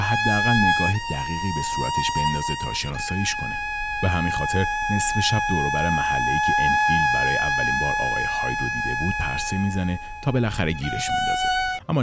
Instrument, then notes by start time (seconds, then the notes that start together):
violin
0.00 G#5
0.94 A#5
2.94 G#5
10.82 F#5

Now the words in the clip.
حداقل نگاه دقیقی به صورتش بندازه تا شناساییش کنه. به همین خاطر نصف شب دوروبر محله ای که انفیلد برای اولین بار آقای هاید رو دیده بود پرسه می‌زنه تا بالاخره گیرش میندازه. اما